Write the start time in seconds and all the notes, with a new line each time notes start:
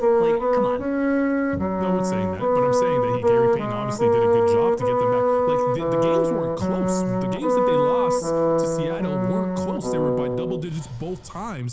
0.00 A#3
0.38 B3
0.78 C#4
1.59 F#3
2.38 B3
3.21 A#3
3.57 G#3
3.97 A#3
4.79 B3
5.77 E3
6.60 F#3
7.40 B3
8.20 E3
8.99 F#3
9.80 B2